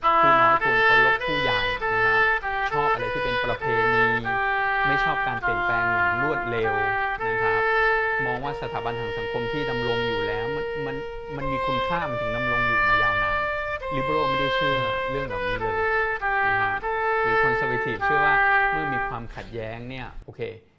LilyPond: \new Staff \with { instrumentName = "oboe" } { \time 4/4 \tempo 4 = 100 e'4 a'4 b'4 a'4 | g'8 a'8 b'4 a'4 g'4~ | g'4 f'2 g'4 | a'2 ais'2~ |
ais'2. c''4 | d''2. c''4~ | c''4. b'8 a'4 g'4 | a'2 g'2 | }